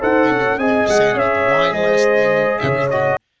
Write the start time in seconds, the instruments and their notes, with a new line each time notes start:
0.00 tuba D#4, trombone A4, horn C5, trumpet F#5
0.29 tuba C#4, horn C#5
0.58 tuba C4, trombone G#4, horn D#5, trumpet G#5
0.87 tuba G#3, trumpet F#5
1.13 tuba C#4, horn C#5, trumpet E5
1.71 tuba G#3, horn C5, trumpet D#5
2.58 tuba C#3, horn C#5, trumpet E5
2.90 trombone F#4, trumpet D#5